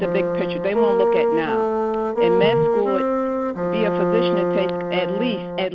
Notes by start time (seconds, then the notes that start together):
0.00 F3
0.73 A#3
1.45 A3
2.14 A#3
2.84 C4
3.55 F3